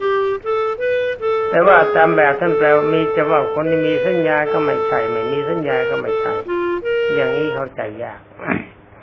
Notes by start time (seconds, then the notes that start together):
0.00 G4
0.43 A4
0.78 B4
1.19 A4
1.61 G#4
2.41 A4
3.62 B4
4.42 A4
5.65 A#4
6.04 A4
6.45 F4
6.81 A#4